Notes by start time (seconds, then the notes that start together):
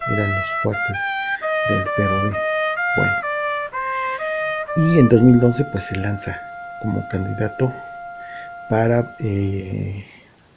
0.00 E5
0.71 F5
0.93 G5
1.41 D#5
1.85 D5
2.32 D#5
2.76 F5
3.22 D5
3.72 C5
4.18 D#5
4.67 D5
5.13 F5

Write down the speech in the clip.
eran los fuertes del PRD. Bueno, y en 2012 pues se lanza como candidato para eh,